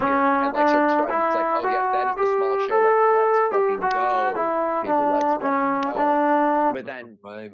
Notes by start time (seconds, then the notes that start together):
0.00 C#4
0.54 D4
1.09 E4
1.63 F#4
2.16 G4
2.70 A4
3.51 G4
3.81 F#4
4.35 E4
4.86 D4
5.41 C#4
5.97 D4